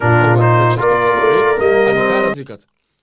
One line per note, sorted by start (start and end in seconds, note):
0.00 0.79 A#2
0.00 0.38 D4
0.00 0.77 F4
0.00 0.39 A#4
0.38 0.77 D#4
0.38 0.79 C5
0.77 1.18 A#3
0.77 1.56 F4
0.77 2.34 A#4
0.77 1.59 D5
1.19 1.59 A3
1.57 2.34 G3
1.57 1.95 A#3
1.57 2.34 D#5
1.95 2.34 C4